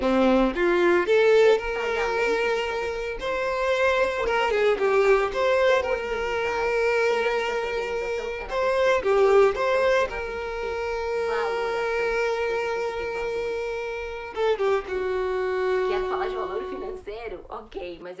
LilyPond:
\new Staff \with { instrumentName = "violin" } { \time 4/4 \tempo 4 = 113 c'4 f'4 a'4 ais'4~ | ais'2 c''2 | ais'8 gis'8 g'4 c''4 ais'4~ | ais'1 |
c''4 g'4 c''4 ais'4~ | ais'1~ | ais'2. a'8 g'8 | fis'1 | }